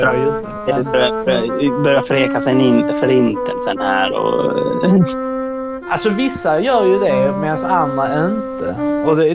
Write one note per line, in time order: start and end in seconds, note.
0.02 0.42 A3
0.42 0.83 G#3
0.83 1.25 A3
1.25 1.46 F#3
1.46 1.64 C4
1.64 2.05 B3
2.09 2.49 C#4
2.49 3.32 D4
3.32 3.74 B3
3.75 4.14 C4
4.14 4.97 B3
4.98 5.81 C4
5.81 6.64 F4
6.70 7.07 B3
7.07 7.48 G3
7.50 8.75 C4
8.75 9.17 D4